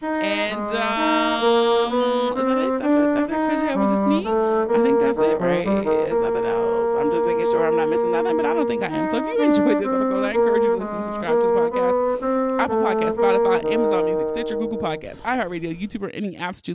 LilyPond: \new Staff \with { instrumentName = "bassoon" } { \time 4/4 \tempo 4 = 128 dis'4 gis4 dis'4 ais4 | b4 c'4 d'4 dis'4 | g4 a4 ais4 dis8 f8 | g8 dis8 ais2.~ |
ais2. dis'4 | d'4 c'4 ais4 gis4 | ais4 b4 c'4 a4 | ais4 dis2. | }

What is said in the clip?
And um, is that it? That's it. That's it. Cause yeah, it was just me. I think that's it, right? It's nothing else. I'm just making sure I'm not missing nothing, but I don't think I am. So if you enjoyed this episode, I encourage you to listen, subscribe to the podcast. Apple Podcast, Spotify, Amazon Music, Stitcher, Google Podcasts, iHeartRadio, YouTube, or any apps that you